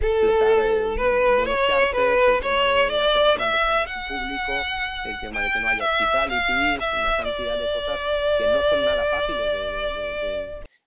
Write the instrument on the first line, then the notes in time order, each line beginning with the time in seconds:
violin
0.01 A4
0.97 B4
1.45 C#5
1.92 B4
2.42 C#5
2.89 D5
3.38 E5
3.86 F#5
5.33 G5
5.80 E5
6.29 F5
6.79 E5
7.23 D5